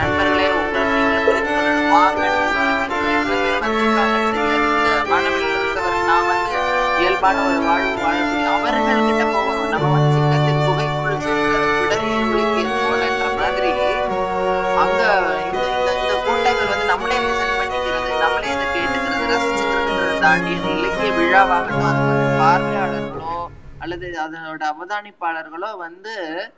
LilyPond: <<
  \new Staff \with { instrumentName = "violin" } { \time 4/4 \tempo 4 = 83 d''4 e''4 fis''4 g''4 | f''4 e''4 f''4 g''4 | a''4 g''4 a''8 g''8 f''4 | e''4. d''2 fis''8~ |
fis''8 e''4 fis''4 d''4 cis''8~ | cis''4. dis''4 f''4 fis''8~ | fis''8 dis''4 f''2 dis''8 | gis''16 dis''4.~ dis''16 cis''2 | }
  \new Staff \with { instrumentName = "oboe" } { \time 4/4 a'2. g'4 | a'8 b'8 cis''4 d''4 c''8 ais'8 | a'4 d''4 a'2~ | a'2.~ a'8 d''8~ |
d''8 cis''2~ cis''8 b'8 ais'8~ | ais'4. b'2 cis''8~ | cis''8 b'8 ais'8 gis'4 ais'4. | gis'8 ais'8 gis'8 fis'8 f'2 | }
  \new Staff \with { instrumentName = "trombone" } { \time 4/4 fis'4 e'4 d'4. e'8 | f'8 g'8 a'2 g'4 | f'2 e'4. d'8~ | d'4 cis'8 fis'2 a'8~ |
a'4 gis'8 fis'2~ fis'8~ | fis'2~ fis'8 gis'4 fis'8~ | fis'4. cis'2~ cis'8~ | cis'4 c'4 gis2 | }
  \new Staff \with { instrumentName = "double bass" } { \time 4/4 d'4 cis'4 d'4 b8 cis'8 | d'4 a4 d'4 e'4 | f'4 b4 cis'4 d'4 | a4. d2 d'8~ |
d'8 a4 ais4 b4 fis8~ | fis4. b4 ais8 gis8 ais8~ | ais8 b4 cis'8 c'8 ais8 gis8 fis8 | f8 fis8 gis4 cis2 | }
>>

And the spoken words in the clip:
நண்பர்களே உங்களுக்கு நீங்களும் புரிந்து கொள்ளணும். வாங்கன்னு கூப்பிட்டிருக்கேன். அதுல எத்தனை பேர் வந்திருக்காங்கன்னு தெரியாது. இந்த வானவில் நிறுத்தவர் நான் வந்து இயல்பான ஒரு வாழ்வு வாழக்கூடிய அவர்கள்கிட்ட போகணும். நம்ம வந்து சிங்கத்தின் குகைக்குள் சென்று அதன் பிடரியை உலுக்கியது போலன்ற மாதிரி அங்க இந்த இந்த இந்த கூட்டங்கள் வந்து நம்மளே லிசன் பண்ணிக்கிறது நம்மளே இதை கேட்டுக்கிறது ரசிச்சுக்கிறதுங்கிறத தாண்டி அது இலக்கிய விழாவாகட்டும் அதுக்கு வந்து பார்வையாளர்களோ அல்லது அதனோட அவதானிப்பாளர்களோ வந்து